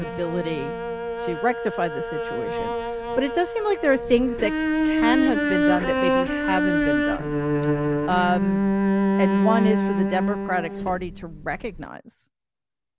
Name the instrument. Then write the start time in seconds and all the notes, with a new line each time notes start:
cello
0.00 A#3
4.40 D#4
5.32 D4
5.83 C4
6.26 D4
7.19 D3
8.09 G3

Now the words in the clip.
ability to rectify the situation. But it does seem like there are things that can have been done that maybe haven't been done. Um, and one is for the Democratic Party to recognize